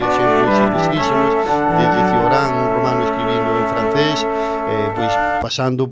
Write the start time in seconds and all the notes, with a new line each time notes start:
0.00 B3 D4 F#4 D5
0.24 A3
0.44 G3 B4 E5
0.70 E3 G4
0.96 A3 C#4 A4
1.45 D3 D4 F#5
1.69 E3
1.91 F#3
2.21 D3
2.41 A3 C#4 E5
4.95 D4 F5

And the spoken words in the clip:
exemplos ilustrísimos desde Ciorán un romano escribindo en francés eh, pois pasando